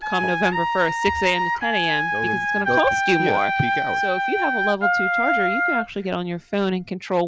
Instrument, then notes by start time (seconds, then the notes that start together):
trumpet
0.00 G#5
0.52 A#5
1.60 G#5
2.64 G5
4.80 F5